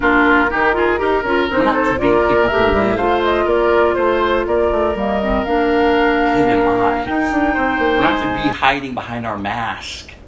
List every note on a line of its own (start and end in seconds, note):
0.00 0.51 A#3
0.00 0.48 D4
0.00 0.50 F4
0.00 1.47 A#4
0.48 1.00 D#3
0.48 0.73 D#4
0.48 0.75 G4
0.73 0.98 F4
0.73 0.99 G#4
0.98 1.23 D#4
0.98 1.23 G4
0.98 1.73 A#4
1.23 1.48 C#4
1.23 1.49 F4
1.49 1.99 C4
1.49 1.96 D#4
1.49 1.98 C5
1.73 1.98 A4
1.96 2.51 A#3
1.96 2.46 F4
1.96 2.96 A#4
1.96 2.47 D5
2.47 2.72 A3
2.47 2.98 G4
2.47 2.97 E5
2.72 2.96 G3
2.96 3.45 A3
2.96 4.95 F4
2.96 3.45 C5
2.96 3.21 F5
3.23 3.48 D#5
3.45 3.95 A#3
3.45 3.94 A#4
3.45 3.94 D5
3.94 4.46 A3
3.94 4.43 C5
3.94 4.45 C5
4.46 4.71 A#3
4.46 7.53 A#4
4.46 4.96 D5
4.71 4.95 A3
4.95 5.44 G3
4.95 5.20 A#3
4.95 5.44 D#5
5.22 5.46 C4
5.44 7.08 A#3
5.44 7.07 D4
5.44 7.05 F5
7.05 8.53 D#4
7.05 7.31 D#4
7.05 8.04 G5
7.31 7.56 D4
7.53 7.78 C4
7.53 8.52 C5
7.78 8.03 A#3
8.06 8.53 G#3
8.06 8.53 G#5